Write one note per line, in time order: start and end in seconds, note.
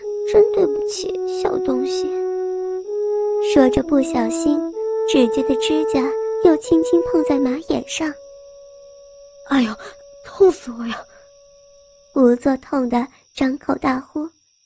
0.00 0.94 G#4
0.94 2.84 F#4
2.84 3.79 G#4
3.82 4.73 E4
4.73 6.63 A4
6.64 7.59 B4
7.59 12.35 C#5